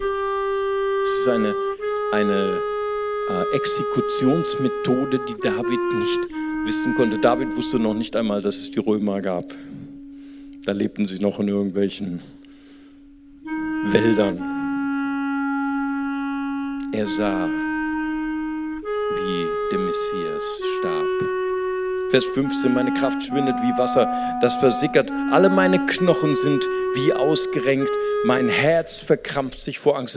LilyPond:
\new Staff \with { instrumentName = "clarinet" } { \time 4/4 \tempo 4 = 67 g'2 gis'2~ | gis'2 fis'16 f'8. dis'4~ | dis'4 cis'2.~ | cis'2. dis'4 |
cis'2. dis'4~ | dis'4 gis'2 fis'4~ | fis'4 cis'4 b2 | cis'4 fis'2 gis'4 | }